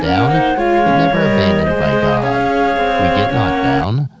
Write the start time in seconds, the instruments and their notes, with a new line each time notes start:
0.00 cello A#3, viola C#4, clarinet A#4, flute F#5
0.29 viola D#4, clarinet C5
0.55 cello G#3, viola F4, clarinet C#5, flute F5
0.84 viola C#4
1.11 cello G3, viola A#4, flute D#5
1.63 cello G#3, viola G#4, clarinet C5
2.21 cello C#4, clarinet C#5, flute F5
2.76 cello C4
3.29 cello A#3, viola C#4, flute F#5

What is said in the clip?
down, but never abandoned by God. We get knocked down,